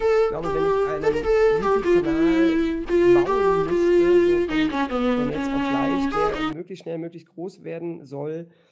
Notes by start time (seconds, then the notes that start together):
0.00 A4
0.43 G4
1.02 A4
1.13 A#4
1.23 A4
1.62 G4
1.83 F4
2.03 E4
2.88 F4
3.26 G4
3.69 F4
4.48 D#4
4.70 C#4
4.89 B3
5.34 C#4
6.11 G#4
6.34 D#4